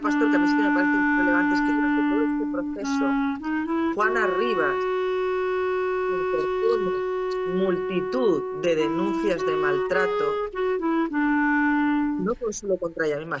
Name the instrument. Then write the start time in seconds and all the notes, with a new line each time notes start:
clarinet
0.00 D4
2.79 C#4
3.39 D#4
3.65 E4
3.98 F#4
8.76 E4
9.35 F#4
9.90 G#4
10.53 F#4
10.79 E4
11.09 D4